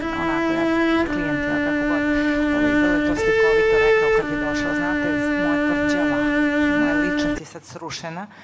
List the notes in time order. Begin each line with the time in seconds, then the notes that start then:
0.00 E4
1.06 D4
3.16 A4
4.21 D4